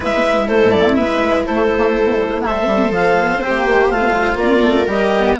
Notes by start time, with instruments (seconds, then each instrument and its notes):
0.00 bassoon G#3, cello E4, viola B4, clarinet E5
0.47 bassoon A3, viola A4, clarinet C5
0.71 clarinet D5
0.94 bassoon G#3, viola B4, clarinet E5
1.45 bassoon A3, viola A4, clarinet C5
2.44 cello A4, viola C5, clarinet E5
2.67 bassoon G3
2.89 bassoon F3, clarinet F5
3.41 bassoon C4, cello G4, clarinet G5
3.64 bassoon A#3
3.90 bassoon A3, cello F4, clarinet F5
4.35 bassoon A#3, viola A#4, clarinet D5
4.62 bassoon A3
4.86 bassoon G3, cello G4, clarinet D#5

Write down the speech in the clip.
kan ikke si noe mm. om. fordi at man kan både være ufør og ha dårlig økonomi eh,